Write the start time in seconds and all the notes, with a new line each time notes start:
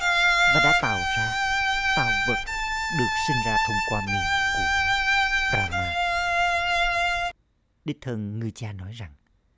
0.00 F5
0.83 G5
2.47 A5
4.07 G5
5.71 F5